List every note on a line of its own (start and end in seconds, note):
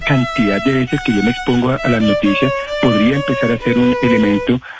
0.01 0.86 E5
0.86 1.76 F#5
1.77 1.99 E5
2.00 2.22 D5
2.23 2.67 C#5
2.67 3.12 D5
3.13 3.58 C#5
3.60 4.48 B4